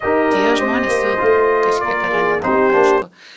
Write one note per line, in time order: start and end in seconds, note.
0.00 0.31 D#4
0.00 1.17 G4
0.00 0.59 A#4
0.00 1.80 D#5
0.31 0.60 D4
0.59 0.88 C4
0.59 1.81 C5
0.88 1.18 A#3
1.17 1.82 A3
1.17 2.38 F4
1.80 2.42 A#3
1.80 2.11 A#4
1.80 2.40 D5
2.11 2.42 G#4
2.42 2.73 C4
2.42 2.71 D#4
2.42 3.02 G4
2.42 3.02 C5
2.71 3.02 A#3
2.71 3.02 D4